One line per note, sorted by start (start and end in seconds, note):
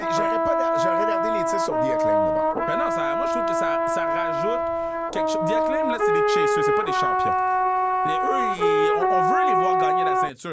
0.00 1.70 E4
1.70 2.56 D#4
2.58 5.13 E4
5.13 5.98 D#4
5.98 6.84 G#4
6.86 8.57 F#4
8.59 9.01 G#4
9.01 10.29 F#4